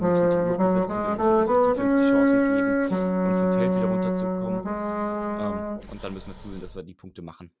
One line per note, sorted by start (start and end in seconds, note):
0.00 0.57 F3
0.57 0.86 F#3
0.88 1.16 G#3
1.17 1.46 A3
1.46 1.75 B3
1.75 2.90 C#4
2.90 4.63 F#3
4.63 5.79 G#3